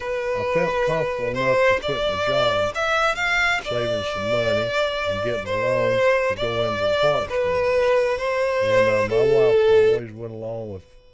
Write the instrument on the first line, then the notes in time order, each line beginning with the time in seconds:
violin
0.00 B4
1.34 C5
1.81 D5
2.74 E5
3.15 F5
3.64 D5
5.45 C5
6.36 D5
7.29 B4
8.18 C5
9.09 A4